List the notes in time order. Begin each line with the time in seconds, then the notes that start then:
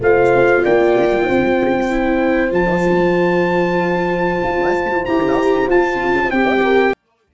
0.00 A3 F4 C5 F5
0.63 A#3 D5 G5
1.24 C4 C5
1.90 E4
2.51 F3 F4 A5
4.43 F4
5.05 E4 G4 A#5
5.67 F4 A5
6.30 C4 G4 G5
6.62 A#4